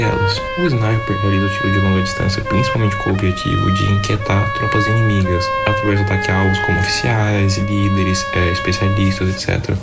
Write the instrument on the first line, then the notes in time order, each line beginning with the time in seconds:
oboe
0.00 A#4
0.35 C5
0.70 C#5
2.44 C5
2.77 C#5
3.14 D#5
4.19 C#5
5.23 C5
5.93 G#4
7.34 C#5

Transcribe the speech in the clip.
elas. O sniper realiza o tiro de longa distância principalmente com o objetivo de inquietar tropas inimigas através do ataque a alvos como oficiais, líderes, é, especialistas, etc.